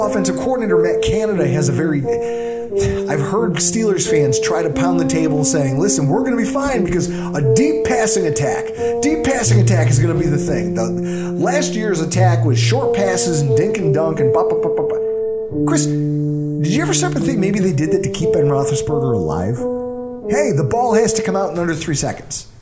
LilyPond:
\new Staff \with { instrumentName = "tuba" } { \time 4/4 \tempo 4 = 89 c'4 a4 f4 ais4 | g4 f4 a4 c'4~ | c'2 f4 a4~ | a4 ais4 ais,4 f4~ |
f2 ais,4 ais4 | a8 g8 a2 d4~ | d4. e8 fis8 g8 a4 | ais4 b4 gis4 a4 | }